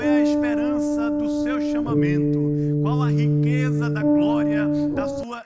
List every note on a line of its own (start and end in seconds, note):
0.00 1.84 D4
1.87 4.00 D3
4.00 4.91 D4
4.94 5.23 C#4